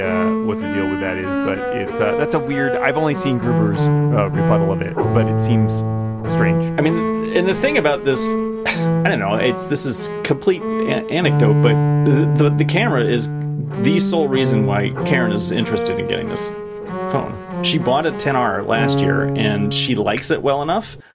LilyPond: \new Staff \with { instrumentName = "double bass" } { \time 4/4 \tempo 4 = 96 a4 d'4 cis'8 b8 ais4 | b4 fis8 e8 d4 e4 | a,2 e4 a4 | gis4 a4 e4 fis4 |
gis4 a4 d2~ | d2 g4 c4 | f4 ais4 gis4 fis4 | f8 fis8 gis4 cis2 | }